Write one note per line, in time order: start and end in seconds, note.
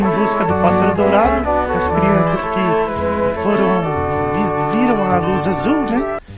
0.00 0.24 A3
0.00 0.48 E4
0.00 0.94 A4
0.00 0.48 C#5
0.24 0.48 G#3
0.48 0.96 F#3
0.48 0.96 F#4
0.48 0.95 D5
0.94 1.19 G#3
0.94 1.20 B3
0.94 1.41 G#4
0.94 1.44 E5
1.20 1.44 A3
1.20 1.43 C#4
1.42 1.90 B3
1.42 1.67 D4
1.42 1.66 F#4
1.42 1.68 D5
1.68 1.92 F#4
1.68 2.13 A4
1.68 1.88 C#5
1.88 2.38 E3
1.88 3.84 E4
1.88 2.35 D5
2.13 2.37 G#4
2.35 2.87 A3
2.35 2.87 A4
2.35 2.83 C#5
2.87 3.34 G#3
2.87 3.34 B4
3.35 3.82 A3
3.35 6.19 A4
3.35 3.81 C#5
3.81 6.19 D3
3.81 5.94 F#4
3.81 5.96 D5
5.94 6.18 G4
5.94 6.19 E5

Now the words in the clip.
em busca do pássaro dourado, das crianças que foram viram a luz azul, né?